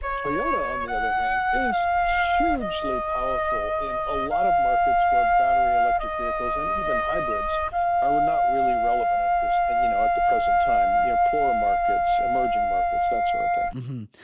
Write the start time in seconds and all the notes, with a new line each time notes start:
0.02 C#5
0.87 F#5
1.71 F5
2.59 D#5
4.29 F5
5.98 D#5
7.71 F5